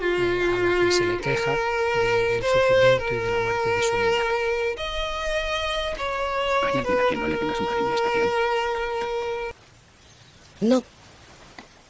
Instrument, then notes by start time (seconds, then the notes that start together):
violin
0.00 F4
1.22 A#4
2.41 C5
2.98 A#4
4.76 D#5
5.97 C#5
6.84 B4
7.14 A#4